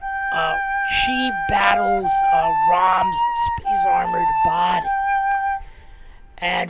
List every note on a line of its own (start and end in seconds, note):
0.00 1.60 G5
1.60 2.00 F5
2.02 2.41 G5
2.41 2.79 A5
2.79 3.59 A#5
3.64 4.02 G5
4.02 4.82 A5
4.82 5.63 G5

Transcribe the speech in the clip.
uh, she battles uh, Rom's space armored body. And